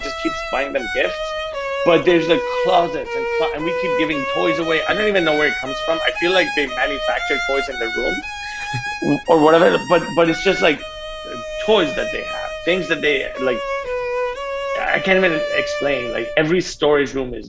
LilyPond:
\new Staff \with { instrumentName = "violin" } { \time 4/4 \tempo 4 = 117 e''4. fis''8 dis''4 cis''4 | b'2 ais'4 b'4 | cis''4 dis''4 fis''4 dis''4 | gis''4 dis''4 f''4 fis''4 |
gis''2 ais''2 | fis''4 dis''2.~ | dis''2 cis''4 b'4 | cis''4 d''2. | }